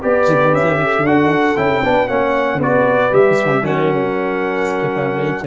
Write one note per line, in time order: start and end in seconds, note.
0.00 0.52 B3
0.00 1.05 G4
0.00 0.78 B4
0.00 0.54 D5
0.52 1.03 C#4
0.52 1.06 E5
0.82 1.85 A4
1.03 1.55 D4
1.03 1.56 F#4
1.03 1.56 F#5
1.56 1.83 C#4
1.56 1.82 E4
1.56 2.08 G5
1.83 2.09 B3
1.83 2.07 D4
1.83 2.08 B4
2.07 2.58 A#3
2.07 2.59 C#4
2.07 2.56 C#5
2.07 2.59 F#5
2.56 3.10 B3
2.56 3.10 F#4
2.56 3.60 B4
2.56 3.14 D5
3.10 3.62 G3
3.10 3.62 G4
3.10 3.65 E5
3.62 5.43 F#3
3.62 5.44 C#4
3.62 5.44 A#4
3.62 5.44 F#5